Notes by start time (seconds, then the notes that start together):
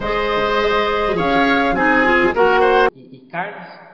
0.00 G#3 G#4 C5 D#5
1.16 C#4 C#5 F5
1.74 C4 D#4 G#4 G#5
2.04 F4
2.34 A#3 F#4 A#4 F#5
2.60 C5